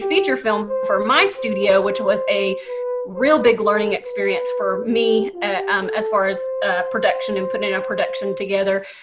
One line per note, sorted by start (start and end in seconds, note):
0.00 0.44 G4
0.46 0.67 A4
0.67 1.12 C5
1.12 1.34 B4
1.35 2.65 C5
2.65 3.10 B4
3.13 3.35 C5
3.35 3.55 B4
3.55 4.00 A4
4.02 4.88 B4
4.88 5.33 G4
5.33 5.55 F4
5.55 5.77 G4
5.79 6.23 A4
6.24 8.54 C5